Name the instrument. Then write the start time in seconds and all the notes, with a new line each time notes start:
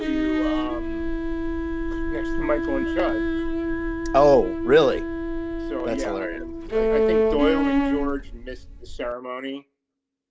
viola
0.00 D#4
0.68 E4
6.70 A3
7.38 C#4